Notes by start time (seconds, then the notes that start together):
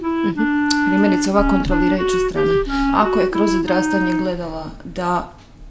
0.00 E4
0.34 D4
1.31 C#4
1.68 D4
1.96 F#4
2.33 G4
2.65 C#4
3.00 F#4
3.31 E4
3.63 D#4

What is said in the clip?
Mhm. Primjerice, ova kontrolirajuća strana. Ako je kroz odrastanje gledala da